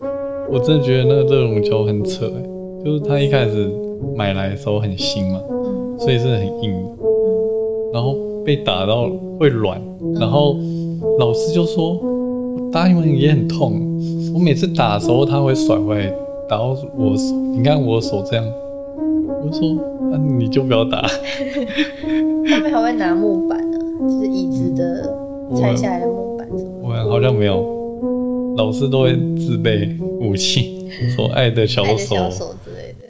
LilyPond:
\new Staff \with { instrumentName = "tuba" } { \time 4/4 \tempo 4 = 60 cis'8 b8 a8 gis8 fis4 gis4 | cis4 cis'8 b8 ais4 a4 | gis4 fis4 e4 a4 | b4 e2 e'8 dis'8 |
cis'4 c'4 cis'4 dis'16 cis'16 dis'16 cis'16 | c'4 cis'4 dis'4 e'4 | c'4 cis'8 b8 ais8 fis8 gis8 ais8 | b4 e4 fis4 b,4 | }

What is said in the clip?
我真的觉得那个热熔胶很扯哎，就是它一开始买来的时候很新嘛，嗯，所以是很硬，嗯，然后被打到会软，然后老师就说：“我打你们也很痛。”我每次打的时候，他会甩回来打到我手。你看我手这样，我说：“啊，你就不要打。他们还会拿木板呢、就是椅子的拆下来的木板什么”我好像没有，老师都会自备武器，说爱的小手，小手、之类的。